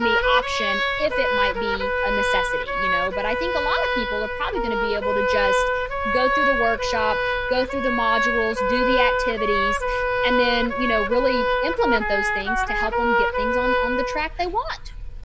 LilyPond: \new Staff \with { instrumentName = "oboe" } { \time 4/4 \tempo 4 = 135 ais'8 b'8 cis''4. b'4 ais'8 | b'2 cis''4 b'4~ | b'2~ b'16 ais'4 b'8.~ | b'4~ b'16 cis''2 b'8.~ |
b'4~ b'16 cis''2 b'8.~ | b'4 cis''4 b'2 | cis''4 b'4. ais'8 gis'4 | fis'8 gis'8 ais'4 b'2 | }